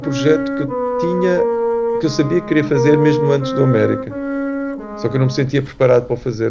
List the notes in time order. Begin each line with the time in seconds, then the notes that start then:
0.00 C#4
0.67 B3
1.34 A#3
2.02 G#3
2.72 A#3
3.38 C4
4.08 C#4
4.77 G#3